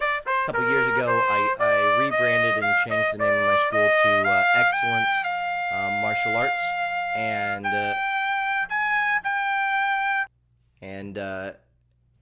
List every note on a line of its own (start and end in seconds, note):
0.00 0.24 D5
0.26 0.52 C5
0.53 1.06 A#4
1.06 1.58 C5
1.58 2.10 D5
2.10 2.61 D#5
2.61 2.87 F5
2.89 3.15 D#5
3.19 3.71 D5
3.71 4.23 D#5
4.23 4.72 F5
4.72 5.23 G5
5.23 7.60 F5
7.63 8.68 G5
8.69 9.21 G#5
9.23 10.27 G5